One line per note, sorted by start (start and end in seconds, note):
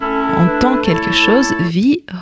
0.00 1.71 A3
0.00 0.42 C#4
0.00 0.83 E4
0.00 0.43 A4
0.44 0.86 D4
0.44 0.84 B4
0.84 1.71 E4
0.84 1.70 A4
0.84 1.70 C#5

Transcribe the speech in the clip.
euh, entend quelque chose wie